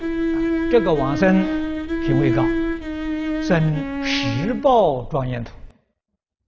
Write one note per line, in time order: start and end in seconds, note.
0.00 0.94 E4
0.94 1.87 D#4
1.87 2.80 E4
2.80 3.72 D#4
3.72 4.66 C#4